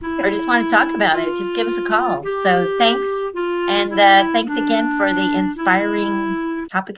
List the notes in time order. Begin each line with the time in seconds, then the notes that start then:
0.01 E4
1.11 F4
2.22 G4
3.33 F4
3.89 E4
4.45 D4
5.56 E4